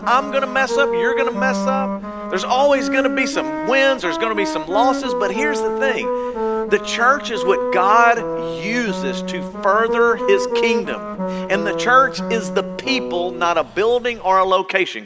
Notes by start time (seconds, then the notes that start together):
0.00 G#3
0.67 A#3
1.32 G3
2.01 G#3
2.67 C#4
3.32 D#4
4.02 E4
4.32 D#4
4.68 C#4
5.01 B3
5.32 A3
5.99 B3
6.33 A3
6.66 G#3
7.32 B3
8.15 E3
8.85 F#3
9.52 G#3
9.85 A#3
10.15 B3
10.48 A#3
10.83 G#3
11.16 F#3
11.49 E3
12.16 F#3
12.80 B2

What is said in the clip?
I'm going to mess up. You're going to mess up. There's always going to be some wins, there's going to be some losses, but here's the thing the church is what God uses to further his kingdom. And the church is the people, not a building or a location.